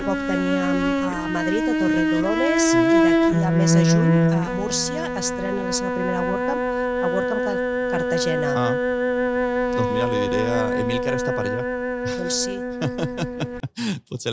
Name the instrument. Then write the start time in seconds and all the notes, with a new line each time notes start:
cello
0.00 C#4
1.13 D#4
2.24 E4
3.31 E3
4.45 B3